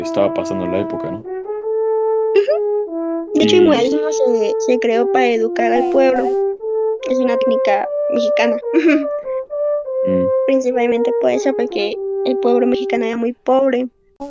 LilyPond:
\new Staff \with { instrumentName = "horn" } { \time 4/4 \tempo 4 = 146 e'2. fis'8 gis'8 | a'2 gis'4 e'4 | gis'4 a'2. | g'4 f'2 g'4 |
a'4 c''2 d''4~ | d''4 ais'8 dis''8 d''8 c''8 d''4 | c''2 ais'4. gis'16 g'16 | gis'8 f'8 g'2. | }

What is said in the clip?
estaba pasando en la época, ¿no? De hecho, Y- el muralismo se, se creó para educar al pueblo. Es una técnica mexicana. Mm, Principalmente por eso, porque el pueblo mexicano era muy pobre,